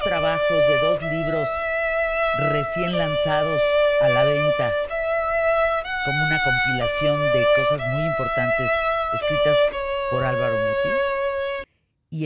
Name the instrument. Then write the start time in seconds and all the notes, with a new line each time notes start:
violin
0.00 D5
1.01 E5
2.93 D5
4.89 E5
5.84 F#5
6.80 D5
7.78 E5
9.22 D5
9.72 C#5